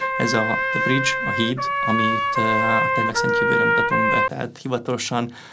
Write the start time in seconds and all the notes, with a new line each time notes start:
0.00 C5
1.57 C#5
2.34 C5
3.14 A#4
3.90 C5